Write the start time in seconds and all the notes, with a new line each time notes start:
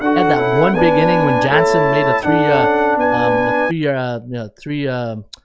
0.00 D4 F#4 A4 F#5
0.36 C#4 E4
0.72 B3 D4 B4 G#5
1.48 A3 E4 C#5 A5
2.22 D4 A4 F#5
2.59 C#4
2.96 B3 B4 G#5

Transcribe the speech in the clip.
They had that one big inning when Jansen made a three, uh, um, a three, uh, you know, three, uh,